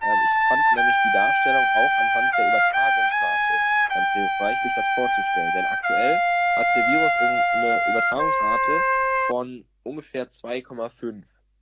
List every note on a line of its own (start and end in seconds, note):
0.00 0.77 A5
0.77 2.32 G5
2.32 2.71 F5
2.72 3.11 G5
3.11 3.89 G#5
3.89 5.83 G5
5.83 8.16 F5
8.17 9.32 C5